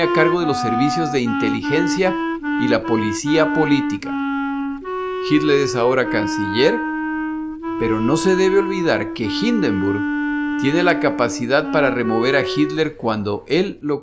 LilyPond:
\new Staff \with { instrumentName = "clarinet" } { \time 4/4 \tempo 4 = 150 f'4 b2 cis'4 | d'4 e'4 d'4 e'4 | d'2 cis'2 | fis'2. dis'4~ |
dis'2. e'4~ | e'2. d'4~ | d'1~ | d'4 cis'4 fis'2 | }